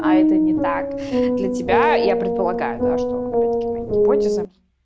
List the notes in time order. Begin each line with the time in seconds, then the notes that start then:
0.00 D#4
0.56 C#4
1.11 B3
1.67 A#3
2.79 B3
3.31 A#3
3.89 G#3